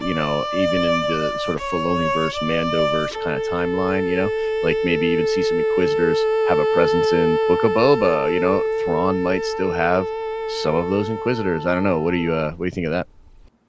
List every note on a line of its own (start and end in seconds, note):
0.00 1.56 D5
1.58 2.33 C#5
2.33 3.11 D5
3.13 12.49 A4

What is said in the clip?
you know, even in the sort of Filoni verse, Mando verse kind of timeline, you know, like maybe even see some Inquisitors have a presence in Book of Boba, you know, Thrawn might still have some of those Inquisitors. I don't know. What do you uh what do you think of that?